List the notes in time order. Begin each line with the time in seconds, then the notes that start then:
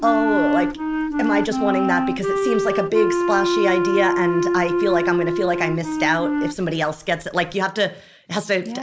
0.00 D4
0.74 D#4
1.09 D4
1.47 C4
2.20 G4
2.90 F4
5.80 D#4
6.16 D4